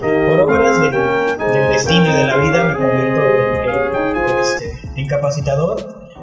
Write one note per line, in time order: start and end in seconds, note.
0.00 0.46 D#3
0.00 0.47 A#3
0.00 0.46 G4
0.00 0.47 D#5
0.46 0.92 C4
0.46 0.93 G#4
0.46 0.91 F5
0.91 1.38 A#3
0.91 1.38 C#4
0.91 1.40 A#4
0.91 1.37 G5
1.38 1.85 G#3
1.38 1.84 D#4
1.38 1.84 C5
1.38 1.85 G#5
1.84 2.06 A#3
1.84 2.06 C#4
1.84 2.29 A#4
1.84 2.30 G5
2.06 2.29 C4
2.06 2.29 D#4
2.29 2.76 C#4
2.29 2.52 F4
2.29 2.51 G#4
2.29 2.77 F5
2.51 2.73 G4
2.51 2.74 A#4
2.73 3.22 C4
2.73 4.57 G#4
2.79 3.70 C5
2.79 3.66 D#5
3.24 3.70 G#3
3.66 3.94 C#4
3.66 4.14 C#5
3.66 3.90 F5
3.93 4.15 D#4
3.93 4.14 G5
4.14 4.59 F4
4.14 4.59 C5
4.14 4.59 G#5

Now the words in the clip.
Por obras del, del destino y de la vida me converto en, este, en capacitador